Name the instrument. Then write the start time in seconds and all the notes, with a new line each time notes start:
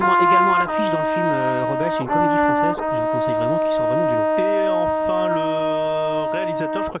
trombone
0.00 F4
0.67 D#4
2.08 D4
2.79 D#4